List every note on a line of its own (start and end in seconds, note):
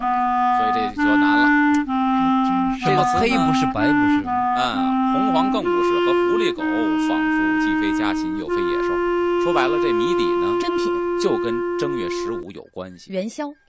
0.00 0.92 B3
0.96 1.85 D4
1.85 2.79 C4
2.79 3.26 B3
3.26 3.73 C4
3.75 4.22 D4
4.22 4.69 B3
4.72 5.61 C4
5.61 6.55 F4
6.56 8.43 D#4
8.45 12.43 F4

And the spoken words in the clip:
所以这就难了。还真是什么黑不是白不是？嗯，红黄更不是，和狐狸狗仿佛既非家禽又非野兽。说白了，这谜底呢，真品就跟正月十五有关系，元宵，